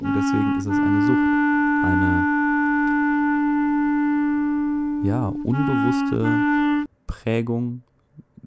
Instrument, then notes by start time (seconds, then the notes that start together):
clarinet
0.00 C#4
0.64 D4
5.47 C#4
6.20 D4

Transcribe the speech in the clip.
und deswegen ist es eine Sucht. Eine ja, unbewusste Prägung,